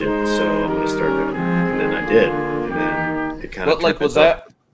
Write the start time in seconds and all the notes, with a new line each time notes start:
0.00 G#3 D#4 C5
0.66 D#3 G3 A#4
1.02 C#4
1.32 F3 G#3 C4 G#4
1.70 D#3
2.01 D3 A#3 F4
2.69 D#3 D#4 G4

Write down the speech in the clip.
it, so I'm going to start doing that. And then I did, and then it kind of What lake was that?